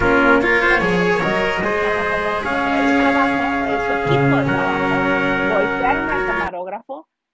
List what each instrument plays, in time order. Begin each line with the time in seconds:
0.00 double bass A#3, cello C#4, trumpet F4 A#4
0.40 cello F4, trumpet A#4 C#5
0.61 trumpet C5
0.80 double bass F3, cello G#4, trumpet C#5
1.20 double bass F#3, cello A#4, trumpet D#5
1.61 double bass G#3, cello G#4, trumpet C5
2.43 double bass C#4, trumpet C#5 F5
3.65 cello C#4, trumpet G#4
4.05 double bass C#3
4.46 double bass F#3, trumpet A#4 F#5
6.08 cello F#4, trumpet C#5
6.28 cello F4